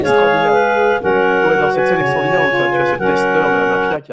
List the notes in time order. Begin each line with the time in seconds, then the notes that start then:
0.00 G#3 G#4 C#5 F5
0.51 B4
1.00 F#3 C#4 A#4 F#5
1.51 F#4
1.73 B4 G#5
1.99 C#3 C#5
2.48 F4
2.72 B4
2.98 F#3 C#4 A#4 F#5